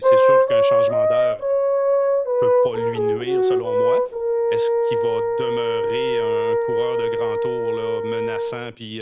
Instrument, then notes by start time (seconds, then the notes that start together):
horn
0.01 C5
0.47 C#5
0.90 D#5
1.39 C#5
2.25 B4
2.73 A#4
2.94 G#4
3.19 F#4
3.63 B4
4.12 A#4